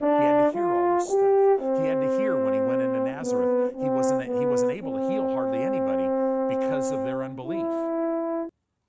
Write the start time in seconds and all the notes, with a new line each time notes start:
0.00 D4
0.53 F4
1.08 G4
1.59 C4
3.19 B3
3.73 C4
4.24 B3
4.80 C4
7.43 E4